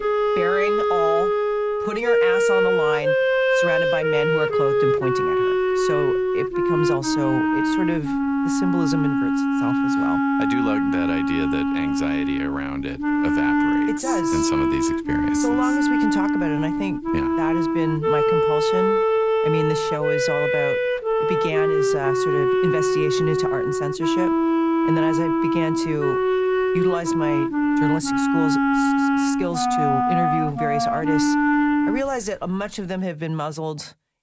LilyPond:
\new Staff \with { instrumentName = "clarinet" } { \time 4/4 \tempo 4 = 60 gis'2 ais'4 c''4 | ais'8 gis'8 fis'4. f'8 dis'4 | cis'1~ | cis'4 d'4 e'4 d'4~ |
d'4 e'4 a'2 | b'4 a'8 g'8 fis'2 | e'2 fis'4 e'8 d'8 | cis'4. b4 ais8 d'4 | }